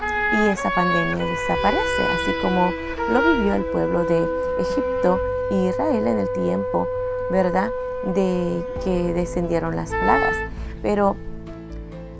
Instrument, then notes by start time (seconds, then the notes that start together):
oboe
0.00 G#4
0.56 C#5
1.18 B4
2.97 A#4
3.56 B4
9.90 A4